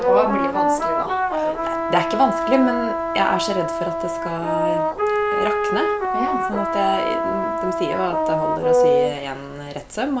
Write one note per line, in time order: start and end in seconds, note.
0.00 0.26 B3
0.28 0.53 C#4
0.53 0.79 D4
0.79 1.05 E4
1.08 1.31 F#4
1.31 1.55 D#4
1.55 4.42 E4
4.42 4.94 D#4
4.98 6.00 G#4
6.00 6.52 F#4
6.54 8.11 E4
8.11 8.60 D#4
8.60 9.12 B3